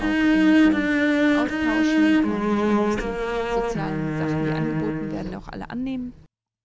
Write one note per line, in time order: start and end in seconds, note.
0.00 0.72 D#4
0.72 1.47 D4
1.49 2.23 D#4
2.23 2.98 G#3
2.99 3.74 A#3
3.74 5.24 D#3